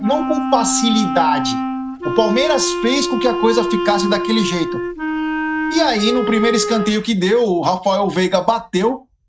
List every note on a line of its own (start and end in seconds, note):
0.00 1.97 C4
1.99 4.94 F4
4.95 5.93 D#4
5.94 6.92 G#4